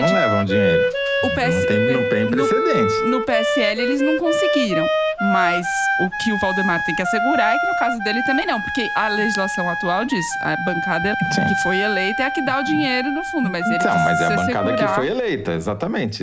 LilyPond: \new Staff \with { instrumentName = "clarinet" } { \time 4/4 \tempo 4 = 128 e''4 b'4 cis''4 b'4~ | b'4 a'2 d''4 | b'8 c''8 d''4 dis''4 f''4 | g''4 gis''2 f''4~ |
f''4 g''4 gis''2~ | gis''4. ais''8 g''2~ | g''1~ | g''4 f''2 dis''4 | }